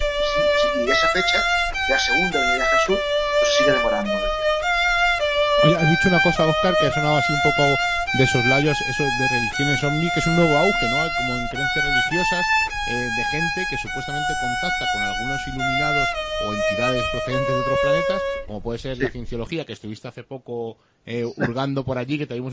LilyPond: \new Staff \with { instrumentName = "violin" } { \time 4/4 \tempo 4 = 104 d''4. e''8 f''4 g''4 | f''8 e''8 d''2 dis''4 | f''4 d''4 g''4 dis''4 | f''2 g''4 gis''4~ |
gis''8 fis''8 f''2. | fis''4 a''4 gis''2 | fis''2. f''4 | dis''2 cis''2 | }